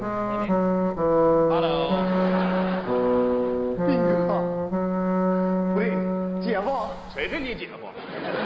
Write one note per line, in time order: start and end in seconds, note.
0.00 0.46 G#3
0.46 0.93 F#3
0.95 1.87 E3
1.87 2.81 F#3
2.84 3.76 B2
3.76 4.70 F3
4.70 6.57 F#3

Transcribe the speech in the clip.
奶奶，Hello，兵哥，不对，姐夫，谁是你姐夫？